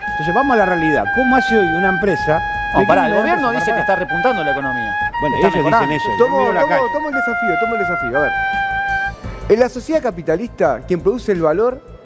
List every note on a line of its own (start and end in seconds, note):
0.00 1.02 G#5
1.03 2.05 G5
2.05 4.08 G#5
4.08 4.59 G5
4.59 5.10 G#5
5.12 7.12 A#5
7.12 8.13 F5
8.13 9.14 G5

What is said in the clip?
Entonces vamos a la realidad. ¿Cómo hace hoy una empresa? No, pará, el gobierno dice que está repuntando la economía. Bueno, Está ellos mejorando. dicen eso. Yo Tomo, tomo el desafío, tomo el desafío. A ver. En la sociedad capitalista, quien produce el valor